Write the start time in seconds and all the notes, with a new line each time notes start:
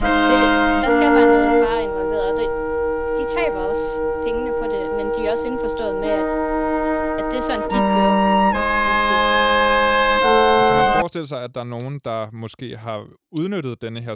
0.00 G#3 D#4 C5 F5
0.85 A#3 D4 A#4
1.65 D#3 D#4 G5
6.03 D#4
7.69 G3 A#5
8.52 G#3 C5 G#5
10.21 A3 F#5
10.84 G#3